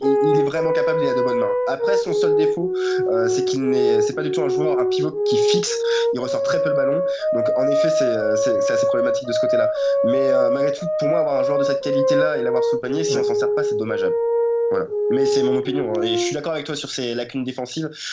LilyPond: \new Staff \with { instrumentName = "horn" } { \time 4/4 \tempo 4 = 117 gis'4 b'2~ b'8 ais'8 | gis'4 fis'2 gis'4 | fis'2 gis'4 ais'4 | cis''2 dis''2 |
cis''2 dis''4 cis''4~ | cis''4 dis''4 cis''4 c''4 | ais'4 gis'2 ais'4~ | ais'4 gis'4. fis'8 f'4 | }